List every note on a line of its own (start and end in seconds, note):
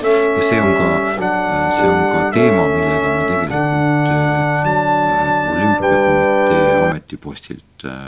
0.00 0.58 A3
0.00 1.17 C#4
0.00 5.78 A4
0.00 1.18 E5
0.61 1.17 G3
1.17 1.74 F#3
1.17 2.33 D4
1.17 2.32 F#5
1.79 2.33 G3
2.32 3.48 A3
2.32 3.48 C#4
2.32 3.47 E5
3.48 4.63 D3
3.48 6.92 D4
3.48 4.64 F#5
4.63 5.79 F#3
4.63 5.80 A5
5.79 6.92 G3
5.79 6.92 B4
5.79 6.92 G5